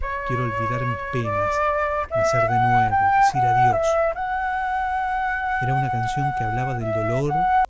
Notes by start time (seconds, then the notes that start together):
0.01 C#5
1.23 D5
2.10 E5
2.48 F#5
2.90 G5
3.33 F#5
3.72 E5
4.14 F#5
6.80 E5
7.27 F#5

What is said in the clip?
Quiero olvidar mis penas, nacer de nuevo, decir adiós. Era una canción que hablaba del dolor,